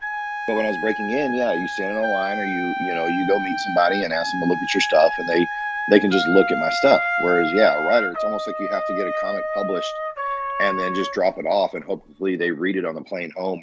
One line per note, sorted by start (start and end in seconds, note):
0.00 2.02 G#5
2.02 4.05 G5
4.10 6.11 G#5
6.11 8.14 F5
8.14 10.16 D#5
10.16 11.18 C#5